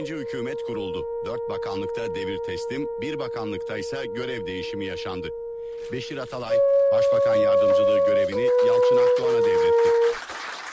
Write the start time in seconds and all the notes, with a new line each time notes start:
0.00 A#4
6.46 C#5
8.32 B4
9.21 A#4